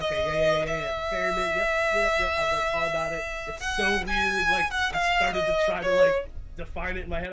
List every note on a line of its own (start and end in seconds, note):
0.00 0.66 D#5
0.67 3.60 E5
3.60 4.03 F#5
4.07 4.70 G#5
4.70 4.92 F#5
4.93 5.33 F5
5.33 5.76 D#5
5.82 6.26 C#5